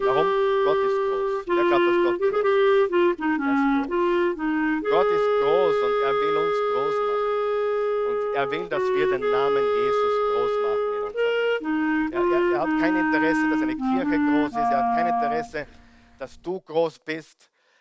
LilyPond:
\new Staff \with { instrumentName = "clarinet" } { \time 4/4 \tempo 4 = 124 g'2. f'4~ | f'8 g'16 gis'16 g'4 f'8 dis'8 cis'4 | f'4 dis'4 gis'2~ | gis'1~ |
gis'2 fis'4 gis'4~ | gis'2. ais'4 | dis'4 f'4 dis'2~ | dis'8 c'8 d'4 ais2 | }